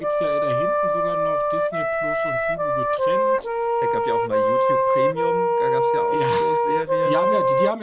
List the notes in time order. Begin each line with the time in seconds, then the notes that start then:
0.00 D5
1.71 E5
2.56 D5
2.97 C5
3.43 A#4
4.29 C5
5.13 A#4
6.86 C5